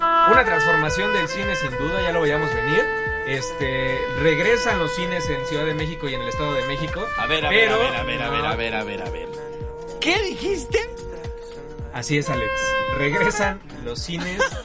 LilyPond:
\new Staff \with { instrumentName = "oboe" } { \time 4/4 \tempo 4 = 142 e'4 a'4 b'4 c''4 | b'4 a'2. | b'1~ | b'2~ b'8 c''4.~ |
c''8 d''4 c''2 ais'8~ | ais'1~ | ais'1~ | ais'4 c''2 ais'8 gis'8 | }